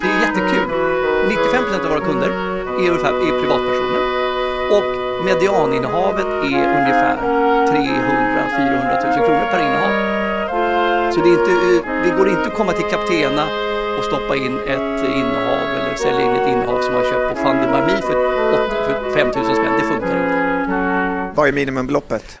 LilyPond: <<
  \new Staff \with { instrumentName = "flute" } { \time 4/4 \tempo 4 = 90 b'2 cis''2 | dis''1~ | dis''4.~ dis''16 f''4 fis''4 gis''16~ | gis''8. f''2 dis''4 f''16~ |
f''8. cis''4 dis''2~ dis''16~ | dis''2 e''2 | fis''4 dis''4 e''4 dis''4 | e''8 dis''8 cis''4 b'4 a'4 | }
  \new Staff \with { instrumentName = "oboe" } { \time 4/4 gis'8 ais'8 b'2 ais'4 | b'1~ | b'4~ b'16 ais'8 gis'4 ais'4 gis'16~ | gis'4.~ gis'16 cis''2 c''16~ |
c''8. ais'4 gis'8 ais'8 c''4~ c''16~ | c''2 cis''2~ | cis''4 b'4 gis'8 ais'8 b'4~ | b'4 a'4 gis'4 fis'4 | }
  \new Staff \with { instrumentName = "clarinet" } { \time 4/4 dis'4 fis'4 gis'4 fis'4~ | fis'1~ | fis'8. gis'8 fis'8 f'8 dis'8 cis'4 dis'16~ | dis'8. cis'8 c'16 dis'16 ais'2 f'16~ |
f'4.~ f'16 dis'4 gis'4~ gis'16~ | gis'1 | fis'2 e'4 fis'4 | gis'8 fis'8 e'4 cis'2 | }
  \new Staff \with { instrumentName = "bassoon" } { \time 4/4 gis8 fis8 e8 dis8 e8 cis8 fis4 | b,2.~ b,8. b16~ | b16 ais8 gis4 cis'8 c'8 ais4 c'16~ | c'8. cis'8 c'8 ais8 gis8 g4 a16~ |
a8. ais4 c'4 gis4~ gis16~ | gis2 cis'2 | ais4 b4 cis'4 b8 a8 | gis4 a4 f4 fis4 | }
>>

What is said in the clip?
Det är jättekul. 95 procent av våra kunder är, ungefär, är privatpersoner. Och medianinnehavet är ungefär 300-400 000 kronor per innehav. Så det, inte, eh, det, går inte att komma till Captena och stoppa in ett innehav eller sälja in ett innehav som man köpt på Fundemami för, för 5 000 spänn. Det funkar inte. Vad är minimibeloppet?